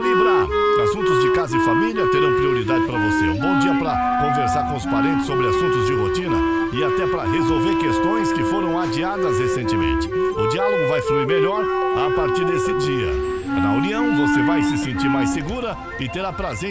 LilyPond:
\new Staff \with { instrumentName = "clarinet" } { \time 4/4 \tempo 4 = 125 fis'4 gis'4 fis'4 e'4 | fis'4. e'8 dis'4 cis'4 | b2 cis'4 fis'4~ | fis'4 e'4 fis'4 e'4~ |
e'2. fis'4 | e'4 fis'8 a'8 b'4 a'8 g'8 | fis'1 | cis'4 d'2 cis'4 | }